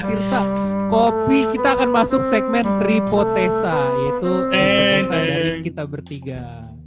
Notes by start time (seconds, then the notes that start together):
0.01 G3
1.06 A3
1.55 B3
2.09 C4
2.62 G3
3.14 A3
3.68 B3
4.22 C4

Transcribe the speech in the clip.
Tirta. Kopi kita akan masuk segmen Tripotesa, yaitu Tripotesa dari kita bertiga.